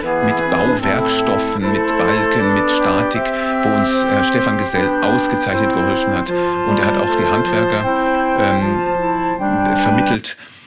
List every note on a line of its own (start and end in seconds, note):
0.00 0.79 E3
0.00 0.41 B3
0.00 0.82 G#4
0.00 0.78 B4
0.44 0.62 C4
0.62 0.78 D4
0.78 1.57 A2
0.78 1.56 C4
0.78 1.60 E4
0.78 1.59 A4
1.60 2.39 A3
1.60 2.38 E4
1.60 2.77 A4
1.60 2.38 C5
2.38 3.14 B3
2.38 3.15 D4
2.38 3.13 D5
2.78 5.49 G4
3.13 4.69 C4
3.13 4.70 C4
3.13 3.91 E5
3.92 4.70 C5
4.71 5.50 B3
4.71 5.49 D4
4.71 6.27 G5
5.49 6.27 C4
5.49 6.26 E4
5.49 9.77 C5
6.26 6.66 F3
6.26 7.82 F4
6.26 7.82 A5
6.66 7.05 G3
7.06 7.43 A3
7.43 7.82 F3
7.82 8.60 C4
7.82 8.60 E4
7.82 8.59 G5
8.59 9.38 F3
8.59 8.98 F4
8.59 9.37 A5
8.98 9.37 E4
9.38 10.15 G3
9.38 10.15 D4
9.38 10.15 G5
9.78 10.15 B4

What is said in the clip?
mit Bauwerkstoffen, mit Balken, mit Statik, wo uns äh, Stefan Gesell ausgezeichnet geholfen hat. Und er hat auch die Handwerker ähm, vermittelt,